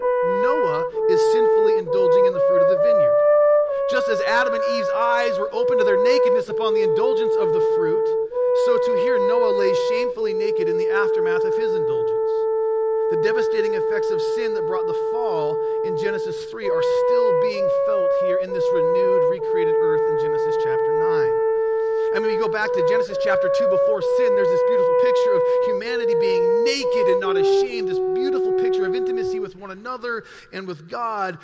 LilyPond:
\new Staff \with { instrumentName = "horn" } { \time 4/4 \tempo 4 = 65 b'4 a'4 b'8 cis''8 d''4 | cis''2 b'4 a'4~ | a'4 b'2 a'4~ | a'1~ |
a'2 b'4 cis''4 | b'4 a'2.~ | a'8 b'8 cis''4 b'2 | ais'4 b'8 g'8 fis'2 | }